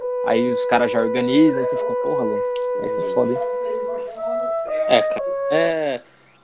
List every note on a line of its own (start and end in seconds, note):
0.00 4.14 B4
4.16 4.67 E5
4.67 5.18 D#5
5.18 5.69 C#5